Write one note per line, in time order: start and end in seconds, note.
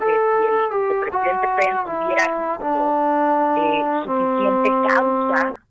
0.00 0.70 A4
0.70 1.07 G4
1.11 1.86 F#4
1.86 2.60 E4
2.60 4.05 D4
4.05 5.54 C4